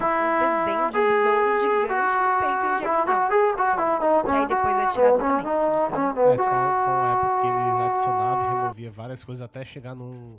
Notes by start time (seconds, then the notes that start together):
0.00 E4
0.93 G#4
1.88 F#4
2.84 E4
3.06 F#4
3.30 G#4
3.57 F#4
3.78 E4
4.00 D#4
4.26 C#4
4.49 F#4
4.95 B3
5.20 C#4
5.44 D#4
5.94 C#4
6.14 B3
6.37 F#4